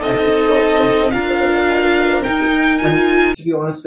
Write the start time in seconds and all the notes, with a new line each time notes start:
0.00 C4 D#4 A4 D#5
1.10 D4 F4 A#4 F5
2.23 D#4 G5
2.78 F4 G#5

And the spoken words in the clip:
I've just got some things that are of a higher priority, and to be honest,